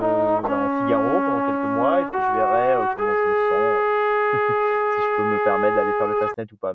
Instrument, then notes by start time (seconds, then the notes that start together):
trombone
0.00 D#4
0.47 C#4
2.12 F#4
2.98 G#4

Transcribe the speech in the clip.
bah, en Figaro pendant quelques mois et puis je verrai comment je me sens si je peux me permettre d'aller faire le Fastnet ou pas.